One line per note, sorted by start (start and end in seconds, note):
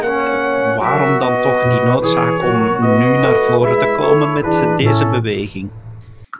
0.00 0.80 A#3
0.00 0.80 C#4
0.00 0.85 C#5
0.00 0.81 F#5
0.80 1.21 F#3
0.80 2.00 F#4
0.80 1.23 A#4
0.80 1.20 E5
1.20 1.61 B3
1.20 2.43 B4
1.20 2.00 D#5
1.63 2.00 B2
2.00 2.40 E3
2.00 2.41 G#4
2.00 2.81 C#5
2.41 2.82 F#3
2.41 3.61 F#4
2.41 2.81 A#4
2.81 3.22 B3
2.81 4.01 B4
2.81 3.61 D#5
3.22 3.61 A3
3.61 4.01 G#3
3.61 4.43 E4
3.61 4.00 E5
4.00 4.42 A3
4.00 4.42 A4
4.00 4.41 C#5
4.42 4.81 E3
4.42 4.83 D4
4.42 4.80 G#4
4.42 4.82 B4
4.80 5.21 A2
4.80 5.23 C#4
4.80 5.20 E4
4.80 5.24 A4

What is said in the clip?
Eh, waarom dan toch die noodzaak om nu naar voren te komen met deze beweging?